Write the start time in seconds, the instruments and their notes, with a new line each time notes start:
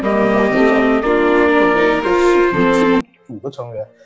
0.00 bassoon G3, viola A#3, violin G4, trumpet D#5
0.50 bassoon A3, viola C4
1.01 bassoon A#3, viola D4, violin F4, trumpet D5
1.49 violin A#4
1.75 viola D#4
2.03 viola F4, bassoon F4, trumpet C5
2.51 bassoon F3, viola C4, violin A4